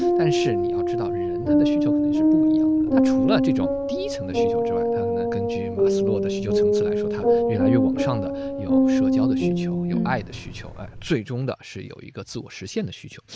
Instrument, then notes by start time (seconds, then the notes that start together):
tuba
0.00 F4
1.45 D4
2.14 D#4
2.89 C4
3.60 C#4
4.33 A#3
5.76 G3
6.47 G#3
7.23 A#3
7.58 C4
7.96 C#4
8.68 C4
9.39 F3